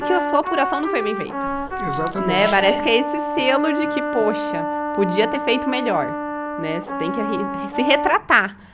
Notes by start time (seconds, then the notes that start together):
0.00 D4
0.44 F#4
0.84 G4
1.31 C#4
1.70 F#4
2.14 E4
2.58 D4
6.88 C#4
7.71 D4